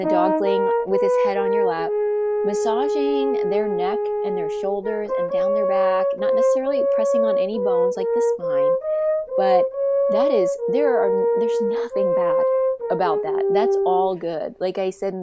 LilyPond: \new Staff \with { instrumentName = "horn" } { \time 4/4 \tempo 4 = 136 dis'4 ais'4 b'4 ais'4 | gis'1~ | gis'2. ais'8 c''8 | cis''2 c''4 cis''4~ |
cis''4 b'4 ais'4 c''4 | dis''4 c''4 cis''2 | ais'2. c''4~ | c''4 ais'8 gis'8 g'2 | }